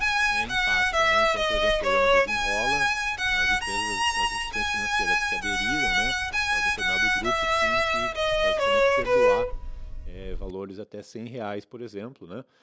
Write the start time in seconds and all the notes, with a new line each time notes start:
0.00 G#5
0.49 F#5
0.92 E5
1.36 D#5
1.83 C#5
2.27 G#5
3.17 F#5
3.60 A#5
4.53 G#5
5.41 F#5
6.32 G#5
6.78 F#5
7.24 E5
8.14 D#5
8.59 C#5
9.05 B4